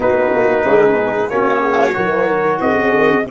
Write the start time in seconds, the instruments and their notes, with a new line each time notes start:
0.00 tuba B3, trombone D#4, horn F#4, trumpet B4
0.34 tuba A#3
0.65 tuba G#3, horn G#4
1.29 tuba A#3, trombone C#4, horn F#4, trumpet C#5
1.61 horn G#4
1.93 tuba F#3, trombone F#4, horn A#4
2.60 tuba C4, horn G#4, trumpet D#5